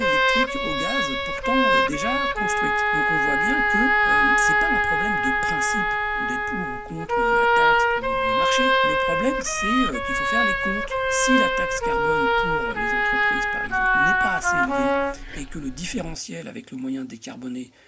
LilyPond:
\new Staff \with { instrumentName = "oboe" } { \time 4/4 \tempo 4 = 127 c''4 cis''2 c''4 | cis''4 gis'2.~ | gis'1~ | gis'2. ais'4~ |
ais'4 c''2. | dis''4 cis''2 c''4~ | c''4 ais'2 gis'4~ | gis'4 fis'4. f'8 cis'4 | }